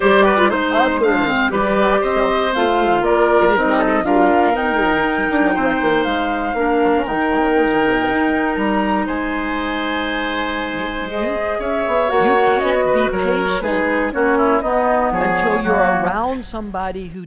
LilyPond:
<<
  \new Staff \with { instrumentName = "flute" } { \time 4/4 \tempo 4 = 119 d''4 c''2 d''4 | dis''4 f''4 d''4 dis''4 | f''4 g''2. | f''2 g''2~ |
g''4 ais''4 gis''2~ | gis''2 dis''4 e''4 | fis''4 dis''4 cis''4 b'4 | cis''4 dis''4 cis''2 | }
  \new Staff \with { instrumentName = "oboe" } { \time 4/4 c''8 b'8 c''4 f''4 b'4 | c''2 ais'4. a'8 | ais'2. c''4~ | c''4 ais'2.~ |
ais'2 c''2~ | c''2. cis''4~ | cis''4. b'8 ais'4 gis'4 | fis'8 e'8 dis'4 gis'4 fis'4 | }
  \new Staff \with { instrumentName = "clarinet" } { \time 4/4 g'8. f'16 dis'4 d'8 c'8 g'4~ | g'4 f'2 dis'4 | f'4 dis'2.~ | dis'4 d'4 dis'2~ |
dis'1~ | dis'2 gis'2 | fis'2. dis'4 | cis'4 b2 ais4 | }
  \new Staff \with { instrumentName = "bassoon" } { \time 4/4 g4 gis2 g4 | c'4 a4 ais4 c'4 | d'4 dis'4. d'8 c'8 ais8 | gis4 ais4 dis2 |
dis'4 g4 gis2~ | gis2. cis'8 b8 | ais4 b4 fis4 gis4 | ais4 b4 f4 fis4 | }
>>